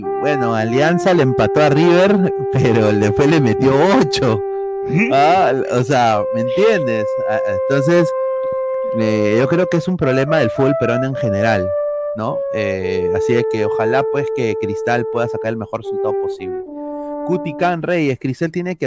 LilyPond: \new Staff \with { instrumentName = "horn" } { \time 4/4 \tempo 4 = 108 g'4 f'4 g'2~ | g'1~ | g'2. c''4~ | c''1~ |
c''2 e''8 d''8 e''4 | d''2 cis''4 a'4~ | a'1~ | a'8 g'4 fis'8 d'2 | }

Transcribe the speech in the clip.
bueno, Alianza le empató a River, pero después le metió 8. o sea, ¿me entiendes? Ah, Entonces, eh, yo creo que es un problema del fútbol peruano en general, ¿no? Eh, así es que ojalá pues que Cristal pueda sacar el mejor resultado posible. Cutican Reyes, Cristal tiene que